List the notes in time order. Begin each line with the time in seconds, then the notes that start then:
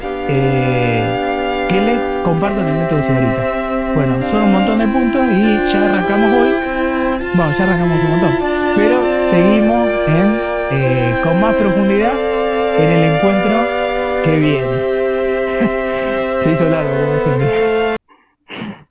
0.00 B3 D4 G4 F5
2.40 C4 E5
4.19 D4 F5
4.79 E4 C5 G5
5.42 D4 F4
5.99 E4 G4
6.61 C4 E4
7.17 F4 A5
7.81 E4
8.40 D4 D5
9.00 C4
9.59 A#3 G5
10.79 C4 E4 C5
11.99 A4 D5 F5
13.20 B3 G4
14.41 C4 C5 E5
16.80 B3 A4
17.38 A3 F5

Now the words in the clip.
eh, que les comparto en el método Sibarita. Bueno, son un montón de puntos y ya arrancamos hoy bueno, ya arrancamos un montón, pero seguimos en eh, con más profundidad en el encuentro que viene. Se hizo largo, como siempre.